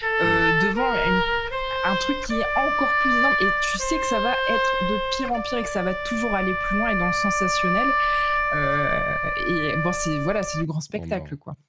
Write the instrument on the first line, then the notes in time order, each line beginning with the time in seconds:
oboe
0.02 A4
0.75 A#4
1.51 C5
2.29 D5
3.79 C5
5.33 D5